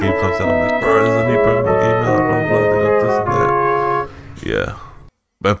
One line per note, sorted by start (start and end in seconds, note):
0.00 0.43 C#4
0.00 0.41 E4
0.00 0.41 A4
0.00 1.63 E5
0.41 0.83 B3
0.41 0.81 D#4
0.41 0.83 E5
0.83 1.24 A3
0.83 1.23 C#4
0.83 2.04 C#5
1.23 1.65 G#3
1.23 1.64 E4
1.65 2.03 F#3
1.65 2.05 A4
1.65 3.26 D#5
2.03 2.44 D#3
2.03 2.42 F#4
2.03 2.24 C5
2.24 2.44 A#4
2.42 3.27 G#3
2.42 2.83 D#4
2.42 3.27 C5
2.83 3.03 G#4
3.07 3.25 F#4
3.25 4.08 C#3
3.25 4.06 F4
3.25 4.08 G#4
3.25 4.07 C#5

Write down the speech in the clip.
game comes out, I'm like, bro, there's a new Pokemon game out. Blah blah. They got this and that. Yeah, but